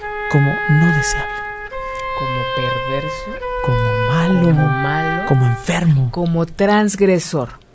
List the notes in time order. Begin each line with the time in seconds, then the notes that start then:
0.00 G#4
1.71 C5
3.40 B4
4.55 G4